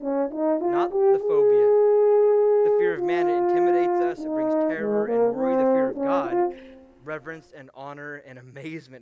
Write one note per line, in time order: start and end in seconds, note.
0.00 0.30 C#4
0.30 0.60 D#4
0.60 0.90 F4
0.90 1.19 G4
1.19 2.96 G#4
2.96 4.15 F4
4.17 4.77 D#4
4.77 5.05 G#3
5.05 5.32 A#3
5.32 5.92 C4
5.94 6.23 C#4
6.23 6.53 F4